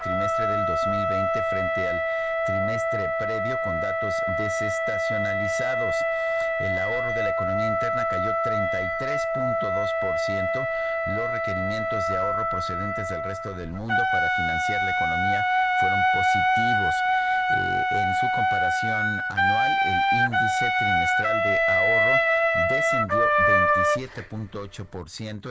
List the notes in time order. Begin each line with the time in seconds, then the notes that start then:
0.00 E5
13.88 F#5
19.36 G5
20.32 F#5
21.23 E5
23.09 D5